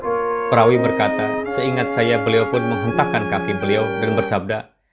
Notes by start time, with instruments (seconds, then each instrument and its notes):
0.00 tuba A#3, trombone F4, horn A#4, trumpet C#5
0.72 tuba C4, trombone D#4, trumpet D#5
1.09 horn G#4
1.44 tuba C#4, trombone C#4, trumpet F5
2.53 trumpet G5
2.88 tuba F3, trumpet G#5
3.60 tuba G3, horn A#4, trumpet G5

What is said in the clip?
Perawi berkata, seingat saya beliau pun menghentakkan kaki beliau dan bersabda,